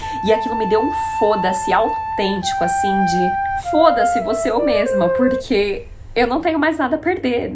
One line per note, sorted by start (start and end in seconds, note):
0.00 2.41 A5
2.41 3.62 G5
3.63 4.20 F5
4.20 4.50 E5
4.55 4.85 D5
4.85 5.45 C5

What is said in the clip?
E aquilo me deu um foda-se autêntico, assim, de foda-se você eu mesma, porque eu não tenho mais nada a perder.